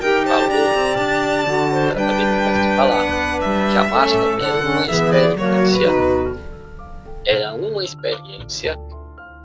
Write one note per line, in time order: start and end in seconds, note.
0.00 0.49 D#4
0.00 1.45 G4
0.00 0.24 A#4
0.00 0.24 G5
0.25 0.47 C5
0.25 0.49 A5
0.47 0.73 D4
0.47 1.69 D5
0.47 0.96 A#5
0.74 0.97 C4
0.96 1.46 D4
0.96 1.94 A5
1.45 1.94 D3
1.45 1.93 F#4
1.71 1.94 C5
1.94 2.92 G3
1.94 3.89 D4
1.94 3.89 B4
1.94 2.91 G5
2.91 3.41 B3
2.91 3.40 F#5
3.40 3.89 G3
3.40 4.38 E5
3.89 4.37 A3
3.89 4.39 C#4
3.89 4.87 A4
4.39 4.88 D3
4.39 4.62 D4
4.39 4.88 F#5
4.62 4.87 C#4
4.87 5.35 E3
4.87 5.35 B3
4.87 5.36 G#4
4.87 5.11 E5
5.11 5.35 D5
5.35 5.84 F#3
5.35 5.83 A#3
5.35 6.36 F#4
5.35 5.72 C#5
5.72 6.33 B4
5.83 6.37 B2
5.83 6.31 D#4